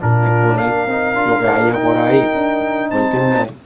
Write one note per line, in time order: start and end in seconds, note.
0.00 0.58 A#2
0.00 0.87 D4
0.00 0.58 F4
0.00 0.57 A#4
0.57 0.86 A#3
0.57 2.89 A#4
0.57 1.73 F5
0.86 1.14 C4
0.86 1.14 D#4
1.14 1.43 D4
1.14 1.43 F4
1.44 1.72 A#3
1.44 1.73 D4
1.72 2.30 D#4
1.72 3.45 D#4
1.72 2.89 G5
2.33 2.92 D4
2.89 3.45 C4
2.89 3.45 C5
2.89 3.45 A5